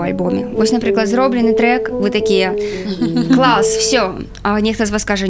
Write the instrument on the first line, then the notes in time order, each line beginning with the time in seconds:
tuba
0.00 C#4
0.24 B3
0.53 A3
0.82 G3
1.39 A3
1.89 B3
2.18 A3
2.44 G#3
2.71 F#3
2.97 E3
3.53 A3